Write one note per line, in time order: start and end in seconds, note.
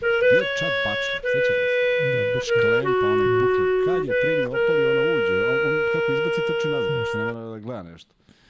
0.01 0.22 A#4
0.22 0.40 B4
0.40 1.22 C#5
1.23 2.45 B4
2.46 2.83 A#4
2.83 4.05 F#4
4.07 4.48 B4
4.52 7.34 A#4